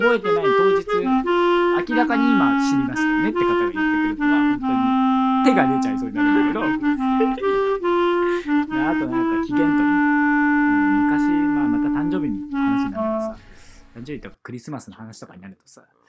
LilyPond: \new Staff \with { instrumentName = "clarinet" } { \time 4/4 \tempo 4 = 144 ais'8 gis'8 g'4 gis'8 c'8 f'4~ | f'8 dis'8 cis'2 dis'4 | f'4 dis'4 d'4 c'4~ | c'2~ c'8. d'4 dis'16~ |
dis'16 d'8 c'4 g'4 f'4~ f'16~ | f'16 d'8 dis'4 e'4 d'4~ d'16~ | d'1~ | d'2 cis'4 a4 | }